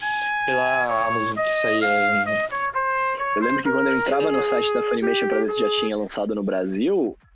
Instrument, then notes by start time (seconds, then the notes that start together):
trumpet
0.00 G#5
0.88 C#5
1.36 D#5
1.80 F5
2.25 D#5
2.50 C#5
2.74 C5
3.17 C#5
3.41 C5
3.65 A#4
4.10 G#4
5.01 G4
5.48 G#4